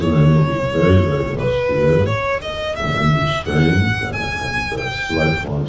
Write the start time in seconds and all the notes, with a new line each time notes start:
0.00 C#5
1.39 B4
2.05 C#5
2.41 D#5
2.75 E5
3.45 F#5
4.12 G#5
4.77 G5